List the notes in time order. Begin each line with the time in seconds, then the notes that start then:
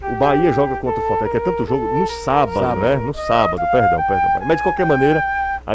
0.01 G4
0.85 A4
1.24 A#4
1.68 A4
2.08 A#4
3.14 D#5
3.56 F5
3.97 G5
4.39 G#5
4.77 G5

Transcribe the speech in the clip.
O Bahia joga contra o Fortaleza, que é tanto jogo, no sábado, Sábado. né? No sábado, perdão, perdão. Mas de qualquer maneira, a